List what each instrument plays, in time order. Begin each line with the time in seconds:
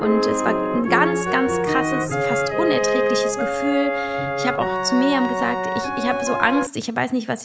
0.00 tuba G#3, trombone C4, horn D#4, trumpet G#4
0.43 tuba F#3
0.83 tuba F3, trombone C#4, horn G#4, trumpet C#5
1.25 tuba F#3, trombone F#4, horn A#4
1.48 tuba F3
1.65 tuba D#3, trumpet D#5
1.89 horn C5
2.09 tuba C#3, trombone G#4, horn C#5, trumpet F5
2.49 tuba G#3, horn C5, trumpet D#5
3.35 tuba C#4, horn C#5, trumpet F5
4.17 tuba C#3
4.58 tuba F#3, trombone F#4, trumpet A#5
5.83 tuba C#4, trumpet G#5
6.25 trombone F4
6.50 horn B4